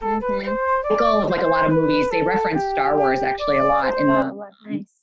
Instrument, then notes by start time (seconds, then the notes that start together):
flute
0.01 A4
0.20 B4
0.45 C5
0.83 D5
1.29 C5
1.70 B4
2.10 A4
2.54 G4
3.39 D5
3.82 C5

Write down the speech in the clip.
Mm-hmm cycle of like a lot of movies. They reference Star Wars actually a lot in oh, the, nice.